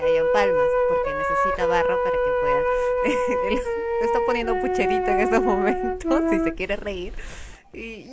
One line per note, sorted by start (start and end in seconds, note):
0.00 1.04 B4
1.04 1.56 C#5
1.58 3.64 B4
3.64 4.42 A#4
4.42 5.98 F#4
6.03 6.55 E4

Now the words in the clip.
hayan palmas, porque necesita barra para que pueda. él está poniendo pucherito en estos momentos, si se quiere reír. Y